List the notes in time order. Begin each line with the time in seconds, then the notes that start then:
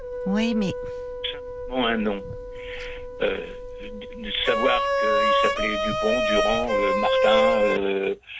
0.00 B4
4.44 C#5
5.56 D#5
6.67 C5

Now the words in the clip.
Oui, mais Simplement un nom. Euh, de savoir qu'il s'appelait Dupont, Durand, euh, Martin, euh,